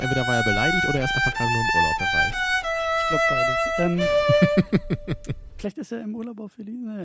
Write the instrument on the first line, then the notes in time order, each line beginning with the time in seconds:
violin
0.00 F#5
1.01 G5
1.34 A5
1.99 G5
2.32 F#5
2.63 E5
3.97 D5